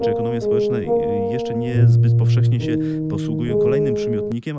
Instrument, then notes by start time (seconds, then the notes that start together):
tuba
0.00 A#3
0.40 G#3
0.86 A#3
1.73 A#2
2.59 D#3
3.47 G#3